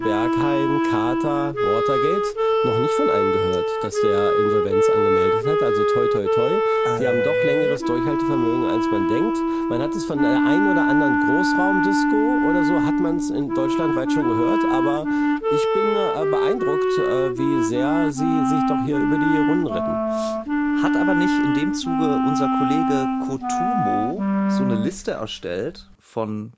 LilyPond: \new Staff \with { instrumentName = "clarinet" } { \time 4/4 \tempo 4 = 77 e'2 gis'4 a'4~ | a'4 gis'4 a'4 gis'4 | a'4 b'4 e'2~ | e'4 d'2.~ |
d'4~ d'16 e'8. d'16 e'4 d'8 a'16~ | a'8. g'8 fis'4 e'8 d'8 c'8.~ | c'16 d'4 a4 d'4.~ d'16 | c'2 b4 g4 | }